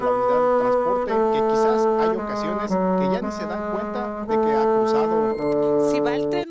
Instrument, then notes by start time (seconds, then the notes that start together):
bassoon
0.00 B3
1.08 A3
2.15 G#3
2.68 F#3
3.20 G#3
4.26 A3
5.37 D3